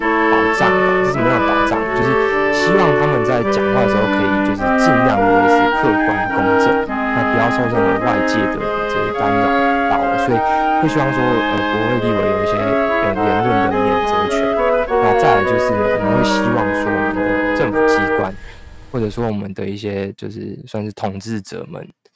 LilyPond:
<<
  \new Staff \with { instrumentName = "flute" } { \time 4/4 \tempo 4 = 105 cis''4 d''4 e''8 d''8 cis''4 | d''1 | dis''4 f''4 g''2 | dis''1 |
f''2 g''4 gis''4~ | gis''4 dis''4 e''4 fis''4 | gis''4 e''4 fis''8 f''8 dis''4~ | dis''8 cis''8 b'8 ais'8 b'4 ais'4 | }
  \new Staff \with { instrumentName = "oboe" } { \time 4/4 a'2 b'4 a'4~ | a'2 b'2 | g'4 ais'4. gis'8 ais'4 | gis'4. g'8 gis'4 c''4 |
cis''4. c''8 ais'4 c''4~ | c''2 cis''4 c''8 cis''8 | dis''4. cis''16 b'16 cis''4. b'8 | ais'4 gis'8 g'8 gis'4 g'4 | }
  \new Staff \with { instrumentName = "clarinet" } { \time 4/4 e'4 fis'4 e'4~ e'16 fis'16 g'8~ | g'8 fis'4. g'4 d'4 | c'4 d'4 dis'4 cis'4 | c'4. cis'8 dis'4 gis'4~ |
gis'2 dis'2~ | dis'4 gis'2 a'4 | gis'2 fis'4. gis'8 | dis'1 | }
  \new Staff \with { instrumentName = "bassoon" } { \time 4/4 a4 fis4 gis4 a4 | d2 g2 | c'4 ais4 dis'4 dis4 | gis4. ais8 c'4 gis4 |
cis'2 dis'4 gis4~ | gis2 cis'8 e'8 dis'8 cis'8 | c'8 gis8 cis'8 b8 ais4 b4 | g4 gis4 gis,4 dis4 | }
>>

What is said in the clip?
保障的？是什么样的保障呢？就是希望他们在讲话的时候，可以就是尽量的维持客观公正，那不要受任何外界的这个干扰到。所以会希望说，呃，国会立委有一些呃言论的免责权。那再来就是呢，我们会希望说我们的政府机关，或者说我们的一些就是算是统治者们，